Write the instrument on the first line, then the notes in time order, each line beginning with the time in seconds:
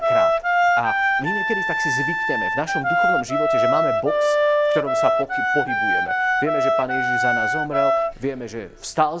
clarinet
0.00 E5
0.42 F5
0.82 G5
1.23 A5
2.66 G5
2.82 F5
3.28 E5
4.04 D5
4.84 E5
5.28 F#5
5.67 G5
6.07 F#5
6.45 E5
6.87 F#5
7.71 E5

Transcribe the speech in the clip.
krát. A my niekedy tak si zvykneme v našom duchovnom živote, že máme box, v ktorom sa pohybujeme. Vieme, že Pán Ježiš za nás zomrel, vieme, že vstal